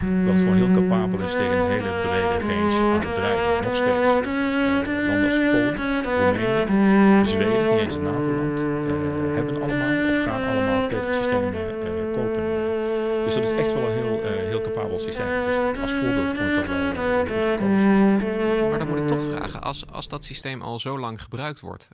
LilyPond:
\new Staff \with { instrumentName = "cello" } { \time 4/4 \tempo 4 = 99 fis2 b4 ais4 | gis4 ais4 b4 cis'4 | d'4. cis'8 b8 a8 g4 | a4 d2. |
d'4 c'4 b4 a4~ | a1~ | a4 b4 cis'4 d'8 cis'8 | b8 a8 g4 a4 d4 | }